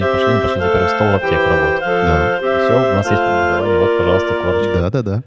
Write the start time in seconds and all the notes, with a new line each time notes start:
0.00 C4 G4 C5 E5
0.58 A3 A4 F5
1.20 E3 G4 G5
1.80 F3 A4 F5
2.39 C4 G4 E5
3.03 A3 F4 F5
3.61 A#3 A#4 D5